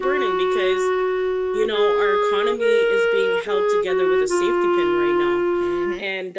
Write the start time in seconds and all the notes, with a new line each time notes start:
0.00 F#4
1.71 G#4
2.57 A#4
3.46 G#4
3.84 F#4
4.27 F4